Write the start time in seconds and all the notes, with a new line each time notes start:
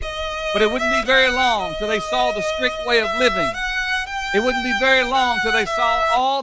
0.02 D#5
0.78 E5
1.05 F#5
1.58 D#5
3.02 E5
3.54 F#5
4.06 G5
5.14 F#5
5.66 E5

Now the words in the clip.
But it wouldn't be very long till they saw the strict way of living. It wouldn't be very long till they saw all